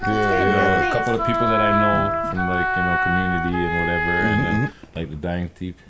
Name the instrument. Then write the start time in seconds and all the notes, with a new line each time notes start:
oboe
0.00 F#4
1.17 E4
2.35 F#4
3.51 G#4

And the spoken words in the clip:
Yeah. You know, a nice. couple of people that I know from like you know community and whatever, and then Mm-hmm, like the dying thief.